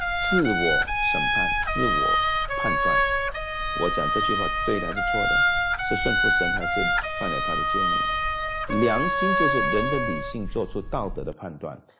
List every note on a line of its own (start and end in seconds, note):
0.00 0.41 F5
0.44 0.85 F#5
0.87 1.66 G#5
1.66 2.48 D#5
2.48 3.31 C#5
3.34 4.95 D#5
4.95 5.77 F5
5.78 6.60 F#5
6.60 7.01 F5
7.02 8.67 D#5
8.68 10.33 C#5